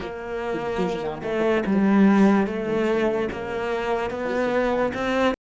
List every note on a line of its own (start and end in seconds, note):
0.00 1.22 A#3
1.22 1.63 A3
1.66 2.47 G3
2.47 3.29 A3
3.31 4.10 A#3
4.10 4.92 B3
4.94 5.34 C4